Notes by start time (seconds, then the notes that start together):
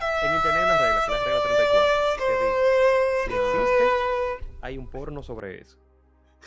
0.00 E5
1.08 D5
2.19 C5
3.30 B4